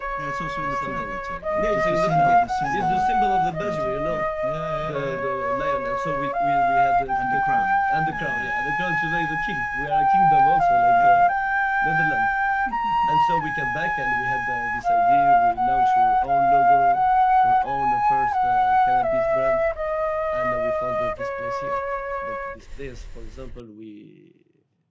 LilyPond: \new Staff \with { instrumentName = "flute" } { \time 4/4 \tempo 4 = 85 cis''2 dis''4 f''8 fis''16 gis''16 | fis''4 dis''2 cis''4~ | cis''4 f''4 g''4. gis''8~ | gis''2 g''4 f''4 |
g''2 ais''4 gis''4~ | gis''4 f''4 fis''4 f''4 | fis''4 gis''4 fis''4 e''4 | dis''2 cis''2 | }